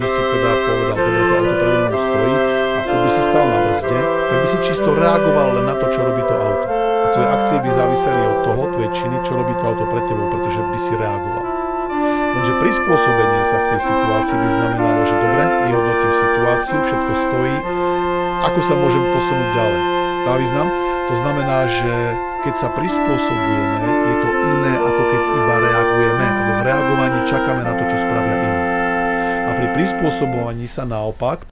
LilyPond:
<<
  \new Staff \with { instrumentName = "flute" } { \time 4/4 \tempo 4 = 63 e''4 c''8 d''8 e''4 f''4 | e''4 d''4 e''4 f''4 | g''4 a''2.~ | a''4. g''2 f''8~ |
f''8 g''2 a''4.~ | a''2~ a''8 g''8 a''4~ | a''2. g''4~ | g''4 f''2. | }
  \new Staff \with { instrumentName = "oboe" } { \time 4/4 c''4 a'8 b'8 c''4. b'8 | c''4 b'4 c''2~ | c''1~ | c''8 d''2 c''8 ais'8 a'8~ |
a'8 d''4 c''2~ c''8~ | c''1 | e''4 a'4 d''2 | c''8 ais'8 a'2. | }
  \new Staff \with { instrumentName = "clarinet" } { \time 4/4 g'4 f'4 g'4 f'4 | g'2. a'4 | g'4 f'2.~ | f'2~ f'8 e'4 f'8~ |
f'4. e'4 f'4.~ | f'1 | e'4 f'2. | e'4 c'2. | }
  \new Staff \with { instrumentName = "bassoon" } { \time 4/4 c'4 f4 c4 d4 | e8 f8 g4 c'8 b8 a8 g8 | f8 e8 f2~ f8 f'8 | e'8 d'8 c'8 ais4 c'8 cis'8 d'8 |
c'8 ais4 c'4 f4.~ | f4. f'2 e'8 | d'8 cis'8 d'8 c'8 ais8 a8 ais8 g8 | c'4 f2. | }
>>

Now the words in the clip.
by si teda povedal, dobre, to auto predo mnou stojí a furt by si stal na brzde, tak by si čisto reagoval len na to, čo robí to auto. A tvoje akcie by záviseli od toho, tvoje činy, čo robí to auto pred tebou, pretože by si reagoval. Lenže prispôsobenie sa v tej situácii by znamenalo, že dobre, vyhodnotím situáciu, všetko stojí, ako sa môžem posunúť ďalej. Dá význam? To znamená, že keď sa prispôsobujeme, je to iné, ako keď iba reagujeme, alebo v reagovaní čakáme na to, čo spravia iní. A pri prispôsobovaní sa naopak